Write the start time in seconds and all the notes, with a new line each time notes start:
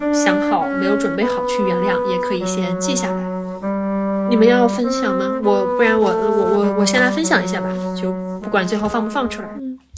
0.00 D4
0.59 C#4
1.20 B3
2.39 F#3
3.61 G3
4.82 C4
5.42 B3
5.99 A3
6.60 G3
7.21 F#3
8.40 G#3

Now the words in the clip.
想好没有准备好去原谅，也可以先记下来。你们要分享吗？我不然我我我我先来分享一下吧，就不管最后放不放出来。嗯，